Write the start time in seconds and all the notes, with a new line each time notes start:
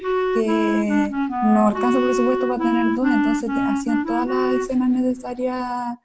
0.00 F#4
0.44 E4
0.85 D4
1.08 C#4
1.28 B3
1.72 F#4
2.56 E4
2.99 D4
3.44 C#4
3.83 D4
4.04 E4
4.25 F#4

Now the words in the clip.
que no alcanza el presupuesto para tener dos, entonces hacían todas las escenas necesarias